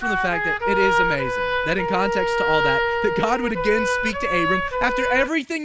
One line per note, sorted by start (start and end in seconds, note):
0.00 0.29 F#4
0.30 0.59 G#4
0.60 1.17 A#4
1.17 1.76 B4
1.77 3.53 A#4
3.54 4.12 B4
4.12 4.71 C#5
4.71 5.29 B4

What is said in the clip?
from the fact that it is amazing that, in context to all that, that God would again speak to Abram after everything